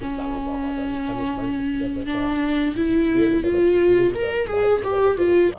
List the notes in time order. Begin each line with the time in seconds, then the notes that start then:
0.00 C#4
2.06 D4
2.76 E4
3.43 F4
4.14 A#4
4.47 G#4
4.84 G4
5.17 F4